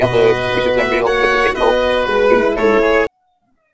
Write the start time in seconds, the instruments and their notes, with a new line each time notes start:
0.01 tuba B2, horn F#4, oboe B4, violin D#5
0.53 tuba B3
0.76 violin E5
1.01 tuba A#3, oboe C#5, violin F#5
1.54 tuba B3, oboe B4, violin D#5
2.04 tuba G#3, violin B4
2.32 horn E4
2.55 tuba A3, oboe A4, violin C#5
2.81 oboe G#4